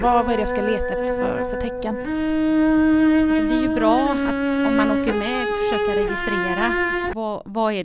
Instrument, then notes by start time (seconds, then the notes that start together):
cello
0.04 B3
2.04 D#4
4.06 C#4
5.10 G#4
6.08 F4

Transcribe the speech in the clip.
Vad, vad är det jag ska leta efter för, för tecken? Alltså det är ju bra att om man åker med försöka registrera vad, vad är